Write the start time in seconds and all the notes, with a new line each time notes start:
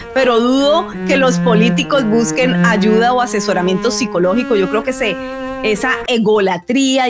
0.00 A#3
0.62 G#3
0.93 F#3
1.22 F3
1.82 D#3
2.42 F3
2.72 F#3
3.02 G#3
4.24 C#4
4.85 C4
5.75 A#3